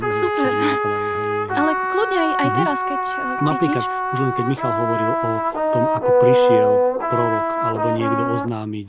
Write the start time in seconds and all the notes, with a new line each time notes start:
0.01 G#4
1.49 F#4
4.57 E4
5.54 D#4
6.01 B3
7.01 E4
7.75 D#4
7.99 C#4